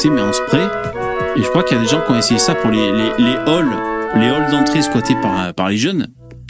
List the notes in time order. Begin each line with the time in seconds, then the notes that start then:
0.00 B3 F#4 B4
0.06 D#5
0.47 A#3 G#4 E5
0.69 G#3
0.91 A#3 F#4 C#5 F#5
1.15 E5
1.39 B3 B4 D#5
1.82 A#3 G#4 E5
2.06 G#3
2.25 A#3 F#4 C#5 F#5
2.52 E5
2.73 B3 B4 D#5
2.97 A3
3.17 G#3 E4 E5
3.64 A3 A4 C#5
4.07 D3 D4 F#5
4.54 D4
4.77 G5
4.98 C#4 E4 A5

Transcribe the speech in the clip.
sais, mais en spray. Et je crois qu'il y a des gens qui ont essayé ça pour les, les, les halls les halls d'entrée squattés par, par les jeunes.